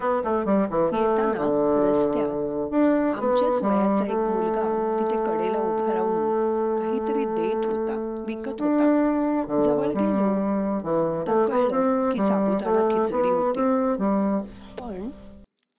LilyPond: \new Staff \with { instrumentName = "bassoon" } { \time 4/4 \tempo 4 = 133 b8 a8 g8 e8 a4 d4~ | d2 d'4 b4 | g4 a2.~ | a1~ |
a2. d'4~ | d'4 d4 g2 | e4 a8 b8 c'4 g4 | a4 b4 c'4 g4 | }